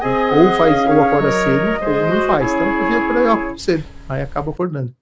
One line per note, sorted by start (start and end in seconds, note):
0.00 0.61 C4
0.00 1.20 G#4
0.00 0.89 D#5
0.00 0.29 G#5
0.29 0.59 F#5
0.62 1.18 C#4
0.62 1.19 F5
0.89 1.78 C#5
1.18 1.78 F#3
1.18 1.81 A#4
1.18 2.38 D#5
1.80 2.36 G#3
1.80 2.08 G#4
1.80 2.39 C5
2.08 2.38 F#4
2.36 3.55 C#3
2.36 3.57 E4
2.36 3.58 G#4
2.36 3.58 C#5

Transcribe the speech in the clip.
Tem que, ou faz, ou acorda cedo, ou não faz. Então, eu prefiro acordar cedo. Aí acabo acordando.